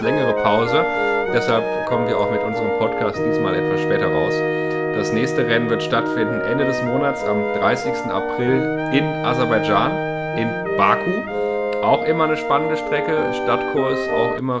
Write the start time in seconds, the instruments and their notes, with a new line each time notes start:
0.00 tuba G#3, trombone D#4, horn C5, trumpet G#5
0.36 trumpet F#5
0.64 tuba A#3, trombone D4, horn A#4, trumpet F5
0.95 tuba G#3
1.25 tuba F#3, trombone D#4, trumpet F#5
1.56 trumpet G#5
1.86 tuba G#3, horn B4, trumpet F5
2.49 tuba A#3, trombone D4, horn A#4
2.83 horn G#4
3.13 tuba D#3, trombone A#3, horn F#4, trumpet D#5
5.94 tuba D#4, trombone D#4, trumpet A#4
6.26 tuba C#4
6.57 tuba B3, trumpet D#5
6.86 tuba A#3, trumpet F5
7.17 tuba G#3, horn B4
7.80 tuba A#3, trombone D4, horn A#4
8.16 trumpet F#5
8.46 tuba D#3, trombone D#4
8.77 trumpet G5
10.32 tuba F3
10.63 tuba G3, trumpet D#5
11.27 tuba G#3, horn C5, trumpet F5
11.89 tuba A#3, horn A#4
12.52 trombone D4
12.82 horn G#4
13.15 tuba B3, horn G4, trumpet G5
13.75 tuba C4, trombone C4, trumpet D#5
14.06 tuba A#3, trombone D4